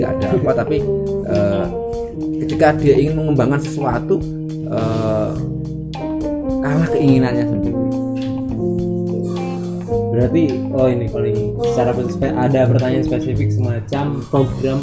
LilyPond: \new Staff \with { instrumentName = "tuba" } { \time 4/4 \tempo 4 = 140 c'4 ais8 gis8 g4 f4 | ais4 dis2.~ | dis1~ | dis2 dis'8 d'8 c'4 |
ais4 d'4 c'2 | f2. ais4 | c'4 cis'4 gis4 ais4 | f8 dis8 cis8 ais,8 dis4 gis,4 | }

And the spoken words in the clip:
nggak ada apa tapi eh, ketika dia ingin mengembangkan sesuatu eh, karena keinginannya sendiri Berarti oh ini kalau ini secara ada pertanyaan spesifik semacam program